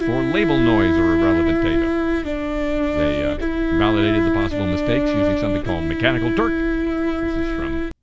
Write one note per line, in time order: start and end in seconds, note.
0.00 2.24 E4
2.24 3.38 D4
3.40 4.50 E4
4.50 5.63 D4
5.65 7.91 E4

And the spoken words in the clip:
for label noise or irrelevant data. They uh, validated the possible mistakes using something called Mechanical Turk. This is from